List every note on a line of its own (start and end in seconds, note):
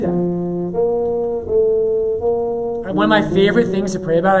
0.02 0.73 F3
0.73 1.46 A#3
1.47 2.20 A3
2.20 2.90 A#3
2.90 3.26 D#3
3.29 3.65 F3
3.65 4.38 F#3